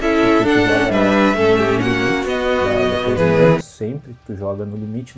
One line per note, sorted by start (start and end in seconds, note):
0.00 0.42 C#4
0.00 0.44 E4
0.00 0.91 A4
0.00 0.46 E5
0.42 0.87 D4
0.42 0.67 D4
0.42 0.91 F#5
0.69 0.90 C#4
0.90 1.33 G3
0.90 1.35 D4
0.90 1.36 B4
0.90 1.79 E5
1.33 1.79 A3
1.33 2.26 C#4
1.33 1.58 A4
1.58 1.80 G4
1.79 2.25 A#3
1.79 3.18 F#4
1.79 2.25 F#5
2.25 2.70 B3
2.25 3.61 B3
2.25 3.15 D#5
2.71 3.16 B2
3.15 3.61 E3
3.15 3.61 G#4
3.15 3.60 B4